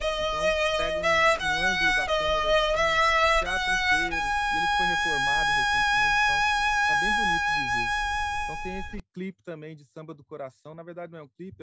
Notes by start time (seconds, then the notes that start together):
0.00 D#5
1.03 E5
1.39 F#5
2.07 D#5
2.76 E5
3.45 F#5
4.10 G#5